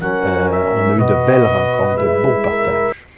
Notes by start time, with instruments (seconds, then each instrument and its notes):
0.00 tuba F#3, trombone C#4, horn A#4, trumpet F#5
0.51 trumpet E5
0.96 tuba B2, trombone F#4, horn B4, trumpet D#5
1.95 tuba G#3, trombone E4, trumpet E5
2.49 horn A#4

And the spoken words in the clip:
Euh, on a eu de belles rencontres, de beaux partages.